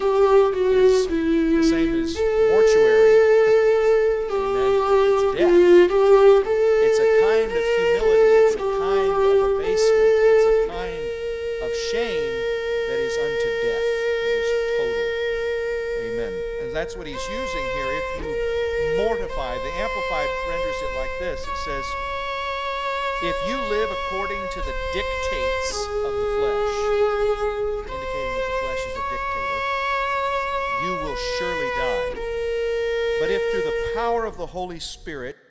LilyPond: \new Staff \with { instrumentName = "viola" } { \time 4/4 \tempo 4 = 56 g'8 fis'8 e'4 a'2 | g'4 f'8 g'8 a'4 ais'8 a'8 | g'4 a'4 ais'2~ | ais'1 |
c''4 ais'4 c''2 | cis''2. c''4 | gis'2 c''4 cis''4~ | cis''4 b'4 ais'2 | }